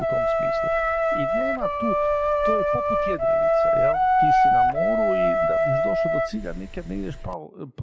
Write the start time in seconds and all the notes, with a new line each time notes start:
0.00 E5
1.60 D5
3.18 E5
3.93 F#5
4.73 E5